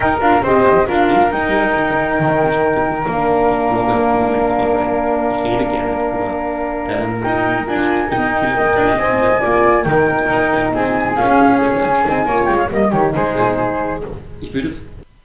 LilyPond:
<<
  \new Staff \with { instrumentName = "flute" } { \time 4/4 \tempo 4 = 137 g''8 f''8 dis''4 f''4 g''4~ | g''2. f''4~ | f''1~ | f''1~ |
f''8 g''4 gis''4 g''4.~ | g''8 gis''2 g''4.~ | g''8 gis''4 f''4 cis''8 gis''4~ | gis''8 g''16 f''16 dis''8 cis''8 c''2 | }
  \new Staff \with { instrumentName = "flute" } { \time 4/4 ais'4 c''4 ais'2~ | ais'1~ | ais'1~ | ais'1~ |
ais'2.~ ais'8 dis''8~ | dis''4. d''4 ais'4.~ | ais'8 gis'2.~ gis'8 | cis''4 dis''8 g'8 gis'2 | }
  \new Staff \with { instrumentName = "horn" } { \time 4/4 dis'8 f'8 g'4 f'4 dis'4~ | dis'2. d'4~ | d'1~ | d'1~ |
d'8 dis'4 f'4 dis'4 ais'8~ | ais'8 c''4 f'4 dis'4.~ | dis'4. cis'2 dis'8 | f'4 ais8 dis'2~ dis'8 | }
  \new Staff \with { instrumentName = "double bass" } { \time 4/4 dis'8 d'8 c'4 d'4 dis'4~ | dis'4 dis2 ais4~ | ais1~ | ais1~ |
ais8 dis'4 d'4 dis'4. | d'8 c'4 ais4 dis4 dis'8~ | dis'8 c'4 cis'2 c'8 | ais8 gis8 g8 dis8 gis2 | }
>>